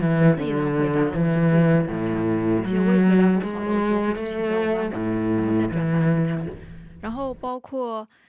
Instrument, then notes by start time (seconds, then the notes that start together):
cello
0.00 E3
0.37 D3
1.13 E3
1.88 A2
2.64 F#3
3.42 G#3
4.15 A3
4.93 A2
5.70 E3